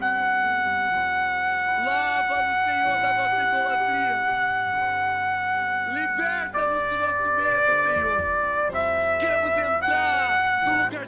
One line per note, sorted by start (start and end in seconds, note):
0.00 6.53 F#5
6.53 8.71 D5
8.74 9.81 E5
9.81 10.89 F#5